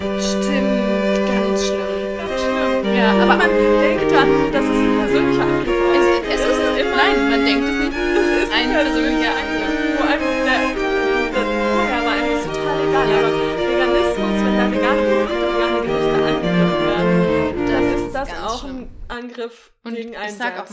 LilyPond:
<<
  \new Staff \with { instrumentName = "violin" } { \time 4/4 \tempo 4 = 106 d''1 | dis''4 d''4 c''4 ais'4 | gis'2 cis''4 dis''4 | f''4. fis''8 gis''4 g''4~ |
g''2 gis''4 g''4 | f''2 dis''2 | d''4 dis''4 c''4 d''4 | dis''4 d''4 c''4 ais'4 | }
  \new Staff \with { instrumentName = "violin" } { \time 4/4 b'1 | c''4 ais'4 gis'4 g'4 | dis'4 f'4 ais'4 gis'4~ | gis'2 ais'2~ |
ais'2 c''4 g'4 | c''4 ais'2.~ | ais'2 gis'8 g'8 f'4 | g'4 f'4. dis'8 d'4 | }
  \new Staff \with { instrumentName = "viola" } { \time 4/4 g'1~ | g'4. f'8 dis'4. cis'8 | c'4 cis'8 dis'8 f'4 dis'4 | cis'2 f'4 dis'4~ |
dis'1~ | dis'4 d'4 g'2 | f'4 dis'2 ais4~ | ais2 a4 f4 | }
  \new Staff \with { instrumentName = "cello" } { \time 4/4 g1 | c'4 g4 gis4 dis4 | gis4 cis4 ais4 c'4 | cis'2 d'4 dis'4~ |
dis'4 d'4 c'4 ais4 | gis4 ais4 dis2 | ais4 g4 gis4 ais4 | dis4 f8 dis8 f8 dis,8 ais,4 | }
>>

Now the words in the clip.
Stimmt, ganz schlimm. Ganz schlimm. Ja, aber Und man denkt dann, das ist ein persönlicher Angriff auch. es, es das ist, ein, nein, man denkt es nicht. Es Das ist ein, persönlicher Angriff. Wo einem der, der, vorher war einem das total egal. Ja. Aber Veganismus, wenn da vegane Produkte, vegane Gerichte angegriffen werden, dann Das ist, ist das auch schlimm. ein Angriff Und gegen einen ich sag auch selbst.